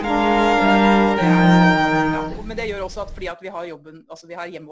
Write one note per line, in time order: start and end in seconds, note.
0.00 0.57 G#3
0.00 1.17 D4
0.00 2.30 A#4
0.00 1.16 F5
0.60 1.17 G3
1.16 1.73 F3
1.16 2.31 D#4
1.16 2.29 G5
1.73 2.30 D#3